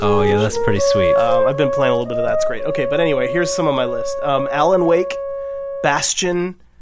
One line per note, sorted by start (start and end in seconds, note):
0.00 0.48 G#4
0.52 0.75 A#4
0.75 1.26 C#5
1.26 1.51 C5
1.51 2.02 C#5
2.04 2.55 D#5
2.56 6.09 C#5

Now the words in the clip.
oh yeah, that's edition. pretty sweet. Um, I've been playing a little bit of that. It's great. Okay, but anyway, here's some of my list: um, Alan Wake, Bastion,